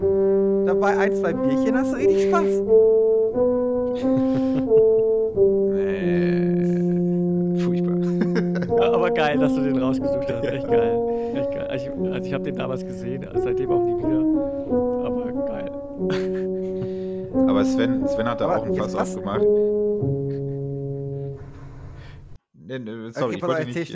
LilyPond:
\new Staff \with { instrumentName = "tuba" } { \time 4/4 \tempo 4 = 90 g2 c'4 g4 | a4 b4 c'4 a4 | g4 f2.~ | f4 ais4 c'4 cis'4 |
ais4 cis'4 fis2 | fis'8 f'8 dis'8 cis'8 b4 cis'4 | fis2 c'4 cis'4 | fis4 gis4 cis2 | }